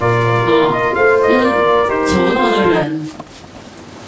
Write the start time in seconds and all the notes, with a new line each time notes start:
0.00 A#2 F4 A#4 D5
0.48 A#3
0.72 D#5
0.95 A3 C5 F5
1.21 D#5
1.39 A#3 A#4 D5
1.88 D#4 G4 C5
2.12 C4
2.37 F4 A4
2.63 F3
2.73 D#4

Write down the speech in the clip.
啊，那个丑陋的人，